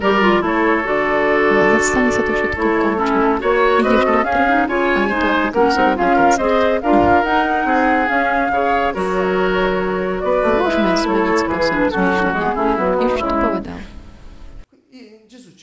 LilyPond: <<
  \new Staff \with { instrumentName = "flute" } { \time 4/4 \tempo 4 = 141 d''4 cis''4 d''2~ | d''2 cis''4 a'4 | cis''4 dis''4 f''4 gis''4~ | gis''4 fis''4 f''4 dis''4 |
f''4 fis''2 f''4~ | f''4 cis''2. | d''4 e''4 cis''4 b'4 | a'4 gis'4 fis'4 e'4 | }
  \new Staff \with { instrumentName = "oboe" } { \time 4/4 ais'4 a'2.~ | a'2. e'4 | cis''4 b'8 a'8 gis'4 cis''4 | c''4 ais'4 gis'8 ais'8 c''4 |
ais'2 gis'2 | cis''4 ais'2. | b'2 a'4 gis'4 | fis'4. e'4 dis'8 e'4 | }
  \new Staff \with { instrumentName = "clarinet" } { \time 4/4 g'8 f'8 e'4 fis'2~ | fis'2 e'4 cis'4 | fis'2 cis'8 dis'8 f'4 | dis'4 cis'8 dis'8 f'4 gis'4 |
f'4 dis'2 cis'4 | gis'4 fis'2.~ | fis'4 e'2~ e'8 d'8 | cis'8 dis'16 cis'16 b8 cis'8 fis8 b16 a16 gis4 | }
  \new Staff \with { instrumentName = "bassoon" } { \time 4/4 g4 a4 d2~ | d2 a2 | ais4 c'4 cis'4 cis4 | gis4 ais8 c'8 cis'4 c'4 |
d'4 dis'4 c'4 cis'4 | cis4 fis2. | b8 a8 gis4 a4 e4 | fis4 gis8 a8 b4 cis4 | }
>>